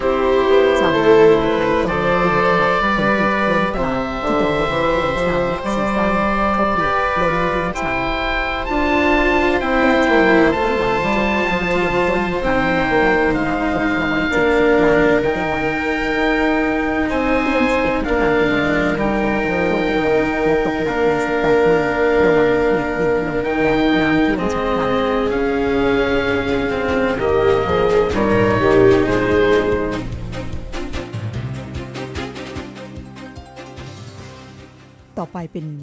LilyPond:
<<
  \new Staff \with { instrumentName = "oboe" } { \time 4/4 \tempo 4 = 64 c''2 d''2 | e''2 d''2~ | d''16 g''4 a''4 g''4 a''8.~ | a''4~ a''16 g''4 f''4.~ f''16~ |
f''16 g''2 gis''4 f''8.~ | f''16 g''2 f''4.~ f''16~ | f''4 g''4 dis''4 f''4~ | f''4 dis''4 cis''4 c''4 | }
  \new Staff \with { instrumentName = "viola" } { \time 4/4 g'4 a'8 b'8 c''4 b'4 | c''2.~ c''16 b'8.~ | b'16 c''2.~ c''8.~ | c''2.~ c''16 ais'8.~ |
ais'2~ ais'16 c''4 ais'8.~ | ais'1~ | ais'2 gis'2~ | gis'4 g'8 gis'8 ais'8 g'8 gis'4 | }
  \new Staff \with { instrumentName = "cello" } { \time 4/4 e'2 a'4 g'4~ | g'1~ | g'4~ g'16 f'4 e'4 f'8.~ | f'4~ f'16 dis'2 d'8.~ |
d'16 dis'2. d'8.~ | d'16 dis'2 d'4.~ d'16~ | d'4 dis'4 c'4 cis'4~ | cis'8 c'8 ais4 dis'2 | }
  \new Staff \with { instrumentName = "bassoon" } { \time 4/4 c'8 b8 a4 f4 g4 | c8 d8 e8 f8 g4~ g16 g'8 f'16~ | f'16 e'4 d'4 c'8 ais8 a8 g16~ | g16 f4 c'8 ais8 gis4 ais8.~ |
ais16 dis4 dis'4 c'4 ais8 gis16~ | gis16 g8 f8 dis4 ais4.~ ais16~ | ais4 dis4 gis4 cis4~ | cis4 dis8 f8 g8 dis8 gis4 | }
>>